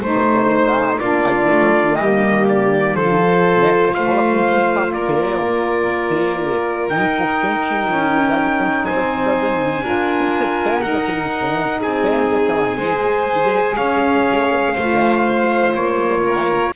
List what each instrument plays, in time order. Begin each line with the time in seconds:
0.00 double bass A3, saxophone D#4, violin C5, trumpet C5
0.99 double bass A#3, saxophone D4, violin F4, trumpet D5
1.48 double bass A3
1.95 double bass G3, saxophone A#3, violin G4, trumpet D#5
2.48 trumpet D5
2.94 double bass F3, saxophone F4, violin A4, trumpet C5
3.94 double bass A3, violin C5, trumpet F5
4.92 double bass A#3, violin A#4, trumpet D5
6.89 double bass D#4, saxophone D#4, trumpet G5
7.89 double bass C#4
8.85 double bass C4, violin C5, trumpet G#5
9.81 double bass D4, saxophone F4, violin A#4
10.81 saxophone D#4, double bass D#4, trumpet F#5
11.79 double bass C4, violin G#4, trumpet G#5
12.77 double bass G#3, saxophone G#4, violin C5
13.76 double bass C#4, violin C#5, trumpet F5
14.73 double bass A3, saxophone F4, violin C5
15.74 double bass A#3, trumpet C#5
16.24 violin A#4